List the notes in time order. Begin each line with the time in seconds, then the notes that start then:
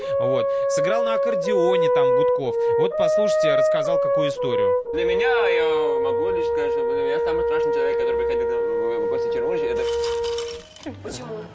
0.00 C#5
1.43 B4
2.44 A#4
2.90 D#5
3.84 C#5
4.35 B4
4.85 A#4